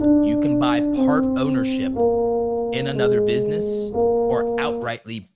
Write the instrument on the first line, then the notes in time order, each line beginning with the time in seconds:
tuba
0.00 D4
0.96 C4
1.95 A#3
2.94 G#3
3.93 A#3